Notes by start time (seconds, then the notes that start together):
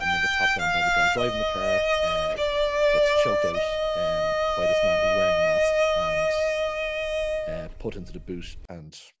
0.00 G5
0.59 F5
1.17 D#5
2.37 D5
3.53 D#5